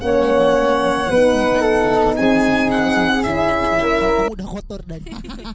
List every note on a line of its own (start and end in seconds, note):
0.00 1.09 A#3
0.00 1.08 C#4
0.00 1.10 C#5
0.00 2.14 F#5
1.10 2.17 B3
1.10 3.22 D#4
1.10 1.60 B4
1.60 2.14 A4
2.16 3.24 C4
2.16 3.79 G#4
2.16 2.69 G#5
2.71 3.23 F#5
3.22 4.28 C#4
3.22 4.28 E4
3.22 4.28 E5
3.81 4.28 A#4